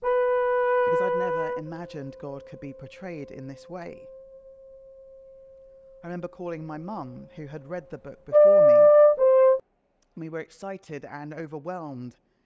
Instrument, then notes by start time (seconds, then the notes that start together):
horn
0.02 B4
1.64 C5
8.32 D5
9.17 C5